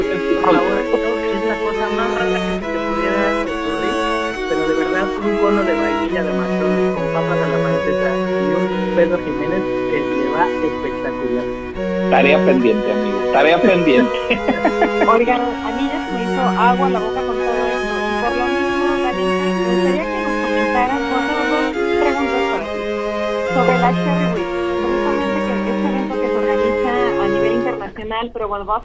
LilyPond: <<
  \new Staff \with { instrumentName = "violin" } { \time 4/4 \tempo 4 = 69 cis''2 dis''4 e''4 | fis''2 e''4 dis''4 | cis''2 b'2~ | b'4. cis''4 dis''4.~ |
dis''8 f''4 fis''2~ fis''8 | gis''2 ais''4 gis''4 | fis''4 f''4 dis''4 f''8 dis''8 | cis''2 c''4 cis''4 | }
  \new Staff \with { instrumentName = "violin" } { \time 4/4 gis'4 a'2 b'4 | cis''4 fis'4 gis'8 ais'8 b'4~ | b'4. ais'4 fis'4.~ | fis'4. ais'4 b'4.~ |
b'4. ais'2 dis''8~ | dis''4 cis''2 c''4 | ais'4 gis'8 ais'8 c''2 | ais'2 gis'2 | }
  \new Staff \with { instrumentName = "viola" } { \time 4/4 e'2 fis'4 e'4~ | e'4 dis'4 e'4 fis'4 | gis'4 fis'4 dis'2~ | dis'4. fis'2~ fis'8~ |
fis'8 gis'4 cis'4 fis'4.~ | fis'4 f'4 fis'8 f'8 dis'4 | cis'8 dis'8 f'8 g'8 gis'2 | f'4 dis'2 f'4 | }
  \new Staff \with { instrumentName = "cello" } { \time 4/4 cis'8 b8 a4 gis8 fis8 gis4 | a4 ais4 gis4 fis4 | e4 fis4. b,4.~ | b,4. fis4 b4 ais8~ |
ais8 gis4 ais4 fis4 b8~ | b8 gis8 cis'4 fis4 gis4 | ais8 c'8 cis'4 gis4 f4 | ais8 gis8 g4 gis4 cis4 | }
>>